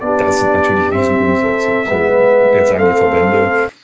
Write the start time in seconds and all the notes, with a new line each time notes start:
0.00 B3 D4 G4 D5
0.91 C4 E5
1.41 A4
1.86 G#3 B3 B4
2.75 A3 C4 A4 F5